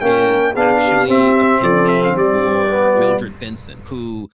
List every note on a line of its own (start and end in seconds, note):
0.00 0.55 A#3
0.00 0.54 C#4
0.00 0.52 A#4
0.00 0.54 G5
0.52 1.07 B3
0.52 1.07 D4
0.52 0.79 G#4
0.52 1.09 F5
0.83 1.61 G4
1.07 1.61 C4
1.07 2.68 C4
1.07 1.63 E5
1.61 2.15 F3
1.61 2.15 A4
1.61 1.88 D5
1.88 2.01 E5
2.03 2.17 F5
2.15 3.22 G3
2.15 2.94 G4
2.15 3.24 D5
2.69 3.22 B3
2.94 3.21 F4